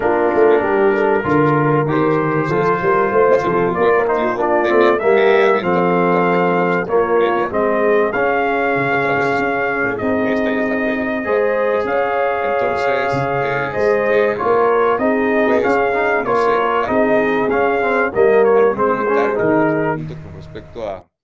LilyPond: <<
  \new Staff \with { instrumentName = "trumpet" } { \time 4/4 \tempo 4 = 96 ais'2. c''4~ | c''2 d''8 c''8 d''4 | e''4 f''2 cis''4 | dis''4 f''2. |
dis''2. f''4~ | f''2 dis''4 cis''4 | dis''4 f''4 cis''4 dis''4 | f''4 dis''8 cis''8 c''4 ais'4 | }
  \new Staff \with { instrumentName = "horn" } { \time 4/4 f'4 g'8 a'8 ais'2 | a'8 ais'8 c''8 a'8 ais'4 f'4 | g'4 a'2 f'4 | gis'1~ |
gis'2 c''4 cis''4~ | cis''2 c''4 ais'4 | gis'2 ais'4 gis'4~ | gis'4 ais'4 gis'2 | }
  \new Staff \with { instrumentName = "trombone" } { \time 4/4 d'2 f'4 g'4 | f'2~ f'8 dis'8 d'8 c'8 | ais4 c'2 ais4 | c'4 cis'2. |
dis'2 gis'2~ | gis'2. f'4 | dis'4 cis'8 dis'8 f'4 dis'4 | cis'8 c'8 ais4 c'8 cis'8 dis'4 | }
  \new Staff \with { instrumentName = "tuba" } { \time 4/4 ais8 a8 g4 d4 dis4 | f8 g8 a8 f8 ais4. a8 | g4 f2 ais4 | gis4 cis'4 cis4 cis'4 |
c'2 gis4 cis'4~ | cis'4 cis4 gis4 ais4 | c'4 cis'4 ais4 c'4 | cis'4 g4 gis4 dis4 | }
>>